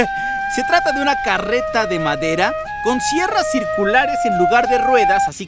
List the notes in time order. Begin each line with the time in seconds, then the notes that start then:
0.00 G5
1.32 D#5
2.64 G#5
3.29 D#5
3.98 F5
4.64 G5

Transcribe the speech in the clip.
Se trata de una carreta de madera con sierras circulares en lugar de ruedas, así